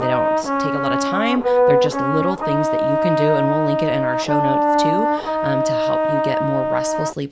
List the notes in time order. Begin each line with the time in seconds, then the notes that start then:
0.00 D#4
0.44 C#4
1.42 B3
1.90 C#4
2.40 D#4
4.26 D4
5.25 D#4